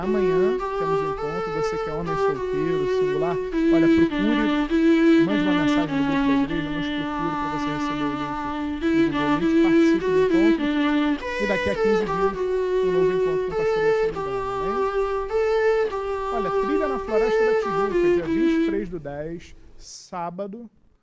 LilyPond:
\new Staff \with { instrumentName = "viola" } { \time 4/4 \tempo 4 = 102 fis'4 g'4 a'4. g'8 | fis'2 e'4 d'4 | e'4 d'4 cis'4 d'4~ | d'2. e'8 d'8 |
e'4 fis'8 e'8 d'4 b'4 | a'8 g'8 fis'2 a'4 | g'2 a'4 g'4~ | g'4 a'4 g'8 f'8 e'4 | }